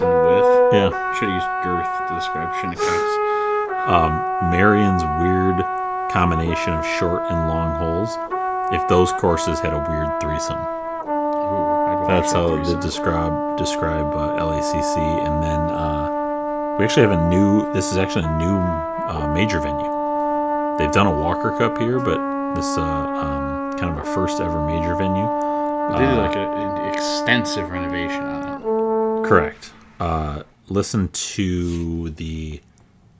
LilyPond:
\new Staff \with { instrumentName = "trombone" } { \time 4/4 \tempo 4 = 65 b4 fis'2 gis'4 | fis'2. e'4~ | e'4 fis'4 e'2 | d'4. cis'8 d'2~ |
d'2.~ d'8. e'16~ | e'8. d'2. cis'16~ | cis'2 d'2~ | d'2 cis'4 a4 | }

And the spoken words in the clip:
and width? yeah, Should have used girth to describe Shinnecock's. Merion's weird combination of short and long holes. If those courses had a weird threesome. Ooh, I'd watch That's that how they describe describe uh, LACC, and then uh, we actually have a new. This is actually a new uh, major venue. They've done a Walker Cup here, but this uh, um, kind of a first ever major venue. They did like a, an extensive renovation on it. Correct. Uh, listen to the